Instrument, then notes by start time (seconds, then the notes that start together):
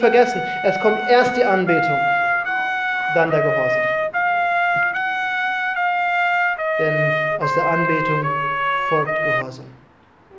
trumpet
0.00 F#5
1.66 F5
2.44 F#5
3.29 D#5
4.13 F5
4.93 F#5
5.75 F5
6.57 D#5
7.41 C5
8.22 C#5
9.06 D#5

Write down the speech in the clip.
vergessen. Es kommt erst die Anbetung, dann der Gehorsam. Denn aus der Anbetung folgt Gehorsam.